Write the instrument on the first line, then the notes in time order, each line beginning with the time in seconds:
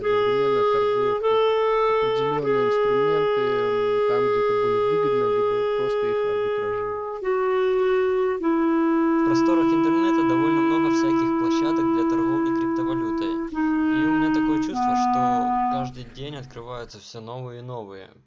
clarinet
0.00 G#4
1.20 A4
2.42 G#4
7.21 F#4
8.39 E4
13.51 D#4
14.71 B3